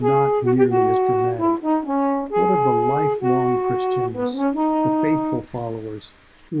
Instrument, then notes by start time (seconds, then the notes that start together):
saxophone
0.00 G#4
0.43 F#4
0.56 G4
0.66 F#4
1.35 E4
1.60 D#4
1.83 C#4
2.29 G#4
3.18 F#4
4.11 B3
4.34 C#4
4.53 D#4